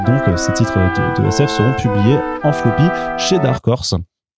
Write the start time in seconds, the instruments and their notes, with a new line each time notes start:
0.00 bassoon C4, clarinet E4, oboe G4, flute E5
0.31 oboe F#4, flute D#5
0.62 oboe G4, flute E5
0.88 bassoon B3, flute F#5
1.22 bassoon A3, oboe C5
1.80 bassoon B3, clarinet D#4, oboe B4
2.09 oboe A4
2.39 bassoon E3, clarinet B3, oboe G4, flute E5
3.30 bassoon F#3, oboe A4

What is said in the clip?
Donc euh, ces titres de, SF seront publiés en floppy chez Dark Horse.